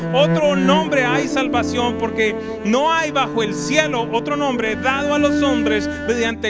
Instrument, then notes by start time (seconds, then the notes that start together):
cello
0.00 E3
0.43 F#3
0.84 D3
1.26 A3
2.95 D3
4.62 D4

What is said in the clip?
otro nombre hay salvación porque no hay bajo el cielo otro nombre dado a los hombres mediante